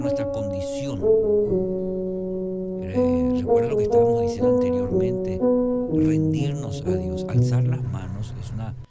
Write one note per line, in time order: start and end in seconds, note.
0.00 0.98 C#4
1.01 1.22 A3
1.22 1.47 G#3
1.49 2.94 F#3
2.94 3.42 B3
3.47 3.69 A#3
3.69 3.89 G#3
3.89 4.38 A#3
4.40 4.88 B3
4.91 5.40 F#3
5.40 5.88 B3
5.88 6.36 D#3
6.36 6.85 C#3
6.85 7.33 F#3
7.33 7.82 B2